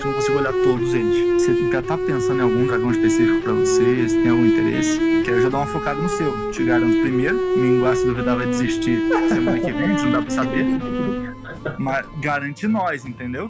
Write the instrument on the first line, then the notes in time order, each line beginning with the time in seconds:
viola
0.00 G#4
0.49 F#4
0.78 F4
1.83 F#4
2.88 E4
3.42 F#4
3.96 E4
4.72 D#4
4.98 E4
5.23 F#4
5.50 G#4
6.57 E4
7.09 F#4
8.15 B3
8.63 E4
9.72 D4
10.26 C4
10.79 B3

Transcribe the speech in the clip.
que não consigo olhar todos eles. Você já tá pensando em algum dragão específico pra você? Se tem algum interesse? Que aí eu já dou uma focada no seu. Te garanto primeiro, Minguá se duvidar vai desistir semana que vem, não dá pra saber. Mas garante nós, entendeu?